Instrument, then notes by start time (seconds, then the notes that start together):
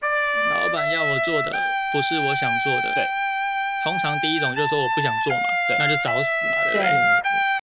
trumpet
0.02 D5
0.76 E5
1.52 G5
4.55 A5
5.30 F5
6.06 E5
6.83 F5
7.24 G5